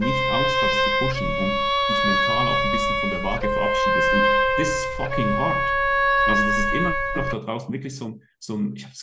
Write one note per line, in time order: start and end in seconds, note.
0.01 1.14 C5
1.14 3.40 C#5
3.41 5.09 C5
5.09 7.34 C#5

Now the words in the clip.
nicht Angst hast zu pushen und dich mental auch ein bisschen von der Waage verabschiedest. Und das ist fucking hard. Also das ist immer noch da draußen wirklich so ein, so ein ich habe das